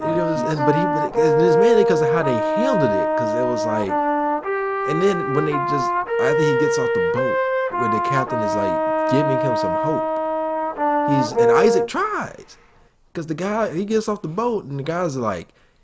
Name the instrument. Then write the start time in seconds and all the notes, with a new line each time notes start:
trombone
0.00 D#4
0.56 D4
1.13 A#3
2.21 D#4
3.87 D4
4.43 G4
5.51 F4
6.07 A#4
7.15 C5
7.71 F4
8.27 D#4
10.75 D4
11.33 A#3